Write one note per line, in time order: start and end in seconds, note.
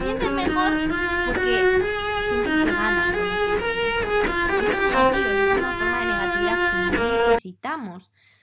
0.00 0.22 C4
0.23 0.46 C#4
0.47 0.90 D#4
0.90 1.34 F4
1.36 1.81 F#4
1.81 2.45 G#4
2.45 2.68 D#4
2.69 3.13 F4
3.13 3.58 G#4
3.58 4.03 A#4
4.03 4.25 G#4
4.27 4.49 F4
4.49 4.59 G4
4.59 4.70 G#4
4.72 4.93 G4
4.93 5.13 C4
5.13 5.58 G4
5.58 6.92 F4
6.95 7.39 A#3